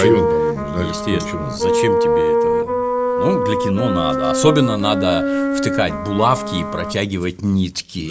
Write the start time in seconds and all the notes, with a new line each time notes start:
0.00 A#3
0.55 G#3
1.59 A#3
2.65 B3
3.75 C4
4.78 C#4
5.87 G#3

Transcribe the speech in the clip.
район, по-моему, знает, Естественно, зачем тебе это? Ну, для кино надо. Особенно надо втыкать булавки и протягивать нитки.